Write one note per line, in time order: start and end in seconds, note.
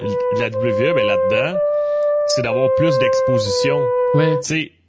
0.00 0.49 B4
0.52 1.50 C5
1.51 2.47 D5
2.47 3.45 C5
3.45 4.43 B4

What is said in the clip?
la WWE, ben, là-dedans, c'est d'avoir plus d'exposition. Ouais. Tu sais,